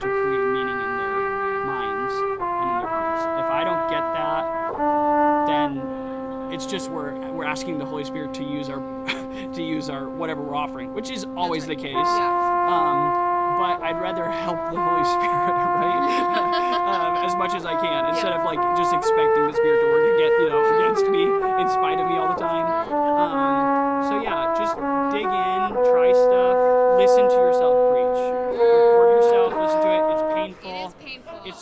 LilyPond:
\new Staff \with { instrumentName = "trombone" } { \time 4/4 \tempo 4 = 63 g'2~ g'8 f'8 e'4~ | e'4 d'4 c'2~ | c'1~ | c'8 f'2 e'4 f'8~ |
f'2~ f'8 e'4 f'8 | a'8 ais'4 a'8 g'8 fis'4 e'8 | d'8 cis'4 e'8 cis'8 fis'8 b4~ | b2 ais4 dis'4 | }